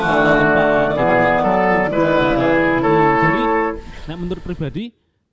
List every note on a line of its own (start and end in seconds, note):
0.00 0.95 A3
0.00 0.94 F#4
0.00 2.81 D5
0.06 0.95 D3
0.95 1.42 E3
0.95 1.89 B3
0.95 1.43 G#4
1.43 1.89 F#3
1.43 1.89 A4
1.89 2.36 G#3
1.89 3.78 E4
1.89 2.38 B4
2.37 2.83 E3
2.37 2.82 G#4
2.81 3.77 A3
2.81 3.75 A4
2.81 3.75 C#5